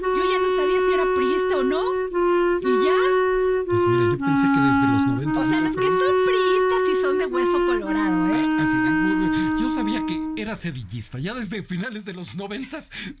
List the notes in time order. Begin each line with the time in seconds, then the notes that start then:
0.00 F#4
2.11 F4
2.60 F#4
3.64 F4
4.16 C#4
5.21 D#4
5.73 F#4
7.29 F4
7.82 D#4